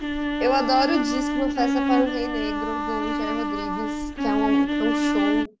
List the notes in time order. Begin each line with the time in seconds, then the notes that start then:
0.00 D4
1.55 C#4
2.05 D4
4.17 C#4
4.67 D4